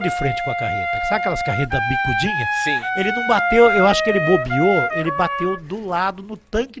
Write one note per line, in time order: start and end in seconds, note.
0.00 1.68 F5
1.69 2.25 G5
2.25 2.81 G#5
2.81 3.36 F#5
3.36 3.89 F5
3.89 4.46 D#5
4.49 4.89 F5
4.89 5.03 D#5
5.05 5.61 C#5